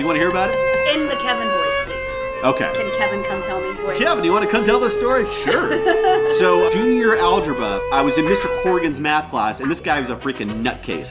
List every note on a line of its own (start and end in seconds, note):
0.00 0.92 C5
0.92 1.86 C#5
1.87 3.75 C5
3.75 5.61 G#4
5.61 7.46 A4
7.46 8.87 B4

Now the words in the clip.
You want to hear about it? In the Kevin voice, please. Okay. Can Kevin come tell me voice? Kevin, you want to come tell this story? Sure. so, junior algebra, I was in Mr. Corrigan's math class, and this guy was a freaking nutcase.